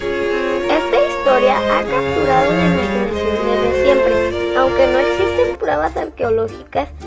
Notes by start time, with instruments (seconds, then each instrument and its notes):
0.00 cello C#4, viola F4, violin G#4 C#5
0.30 cello C4
0.62 cello A#3, violin A#4
0.95 violin C#5
1.23 cello G#3, viola G#4, violin D#5
1.53 violin C5
1.86 cello C#3, violin C#5 F5
2.18 cello D#3
2.48 cello F3
2.78 cello G3
3.09 cello G#3, violin C5 D#5
3.39 viola F#4
3.71 cello A3, violin C5
4.02 viola F4
4.31 cello A#3, violin A#4 D5